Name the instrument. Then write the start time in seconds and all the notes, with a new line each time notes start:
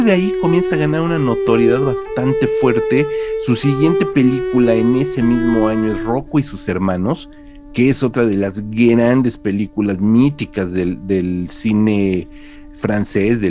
viola
0.00 F#4
1.04 G4
2.05 A4
3.61 G4
4.16 F#4
5.18 E4
6.21 D4